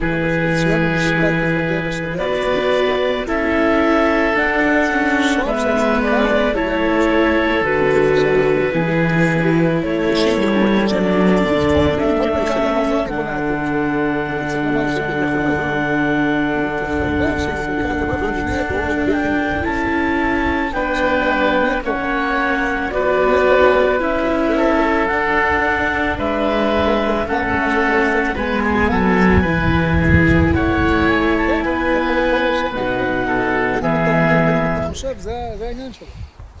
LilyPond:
<<
  \new Staff \with { instrumentName = "clarinet" } { \time 4/4 \tempo 4 = 55 b'2 d''4 e''4 | fis''4 e''8 d''8 cis''4 b'4~ | b'4 cis''4 d''4 e''4 | fis''1~ |
fis''4. g''8 a''4 g''4 | fis''4 d''4 e''4 fis''4 | e''4 fis''4 gis''2 | fis''8 gis''16 a''16 gis''4 fis''4 e''4 | }
  \new Staff \with { instrumentName = "oboe" } { \time 4/4 gis'2 b'4 a'4~ | a'4 b'4 a'2 | gis'4 a'2.~ | a'1~ |
a'2. b'4 | cis''4 b'4. a'4. | b'4 a'4 b'16 gis'16 a'8 b'8 gis'8 | cis''4 b'4. a'8 gis'4 | }
  \new Staff \with { instrumentName = "viola" } { \time 4/4 e'2 fis'4 e'4 | d'8 cis'8 b4 e'4 fis'4 | e'2 d'4. cis'8 | d'1~ |
d'2 e'4 d'4 | cis'4 fis'4 e'4 d'4~ | d'4 cis'4 b4 e'4~ | e'2 dis'4 b4 | }
  \new Staff \with { instrumentName = "cello" } { \time 4/4 e2 b4 cis'4 | d'4 gis4 a4 d4 | e4 a8 g8 fis8 d8 a4 | d1~ |
d4 d'4 cis'4 b4 | ais4 b4 cis'4 d'4 | gis4 a4 gis8 fis8 e4 | a4 b4 b,4 e4 | }
>>